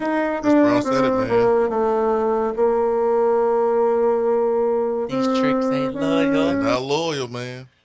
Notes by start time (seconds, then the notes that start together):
0.00 D#4
0.42 D4
0.83 C4
1.29 A#3
1.69 A3
2.56 A#3
5.09 C4
5.93 C#4